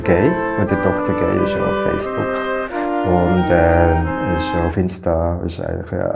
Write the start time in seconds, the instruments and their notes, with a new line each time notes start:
0.00 bassoon A3, clarinet E4, oboe A4, flute C5
0.66 bassoon B3, clarinet D4, oboe G4, flute D5
1.03 oboe A4
1.34 bassoon G3, clarinet G4, oboe B4
2.00 bassoon C4, oboe C5, flute D#5
2.68 bassoon D4, clarinet F4, oboe A#4, flute F5
3.35 bassoon D#4, clarinet D#4, flute G5
4.03 bassoon C4, oboe C5, flute G#5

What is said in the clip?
Gay, weil der Dr. Gay ist auf Facebook und äh, ist auf Insta, ist eigentlich